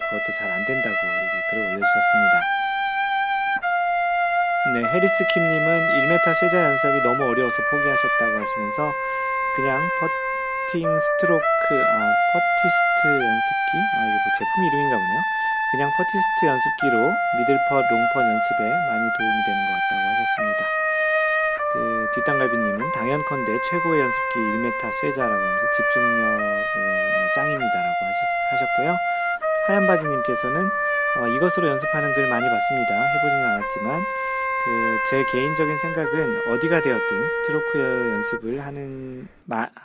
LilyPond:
\new Staff \with { instrumentName = "trumpet" } { \time 4/4 \tempo 4 = 50 e''4. f''8 g''4 f''4 | e''2 d''4 c''4~ | c''4 d''8 e''8 f''4 g''4 | a''2 f''2 |
g''4 dis''4 d''4 c''4~ | c''4 d''4 dis''4 f''4~ | f''8 dis''8 d''4. dis''8 f''4 | c''2 ais'2 | }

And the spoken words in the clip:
그것도 잘안 된다고 글을 올려주셨습니다. 네, 해리스 킴님은 1m 쇠자 연습이 너무 어려워서 포기하셨다고 하시면서 그냥 퍼팅 스트로크, 아, 퍼티스트 연습기? 아, 이게 뭐 제품 이름인가 보네요. 그냥 퍼티스트 연습기로 middle putt, long putt 연습에 많이 도움이 되는 것 같다고 하셨습니다. 그 뒷땅갈비님은 단언컨대 최고의 연습기 1m 쇠자라고 하면서 집중력 어, 뭐 짱입니다라고 하셨, 하셨고요. 하얀 바지님께서는 어, 이것으로 연습하는 글 많이 봤습니다. 해보지는 않았지만 그제 개인적인 생각은 어디가 되었든 스트로크 연습을 하는 마,